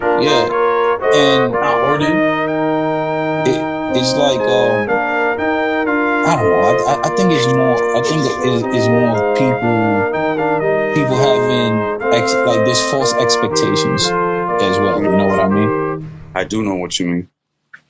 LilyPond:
<<
  \new Staff \with { instrumentName = "trumpet" } { \time 4/4 \tempo 4 = 120 ais'8 c''8 cis''4 dis''4 d''4 | dis''4 g''2.~ | g''8. gis''4 f''4 g''4 f''16~ | f''8. dis''4 d''2~ d''16~ |
d''4~ d''16 dis''4 f''4.~ f''16~ | f''16 g''8 f''8 dis''4 c''4.~ c''16 | f''4 dis''4 d''4 c''4~ | c''4 d''4 dis''4 c''4 | }
  \new Staff \with { instrumentName = "horn" } { \time 4/4 f'4 ais'4 c''4 ais'4~ | ais'2.~ ais'8. c''16~ | c''4.~ c''16 ais'2~ ais'16~ | ais'8. c''4 ais'2~ ais'16~ |
ais'8. gis'8 g'4 c''4 ais'8.~ | ais'2~ ais'16 gis'4.~ gis'16 | c''2 ais'2 | a'4 ais'2. | }
  \new Staff \with { instrumentName = "trombone" } { \time 4/4 d'8 dis'8 f'4 fis'4 f'4 | dis'1~ | dis'4.~ dis'16 d'4 dis'4 f'16~ | f'1~ |
f'4~ f'16 dis'2 d'8.~ | d'16 dis'8 d'8 dis'2~ dis'8. | c'2 f'4 g'4 | f'2 dis'8 f'8 g'4 | }
  \new Staff \with { instrumentName = "tuba" } { \time 4/4 ais2 a4 ais4 | dis2~ dis8. dis'4 c'16~ | c'8. gis4 ais4 dis'4 d'16~ | d'8. a4 ais2~ ais16~ |
ais8. b8 c'8 ais8 gis4 ais8.~ | ais16 dis4 g4 gis4.~ gis16 | a2 ais4 dis4 | f4 ais4 g4 dis4 | }
>>